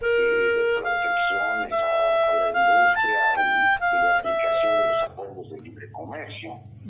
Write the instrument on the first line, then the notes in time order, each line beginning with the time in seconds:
clarinet
0.01 A#4
0.83 F5
1.70 E5
2.53 F5
2.95 A5
3.36 G5
3.80 F5
4.23 E5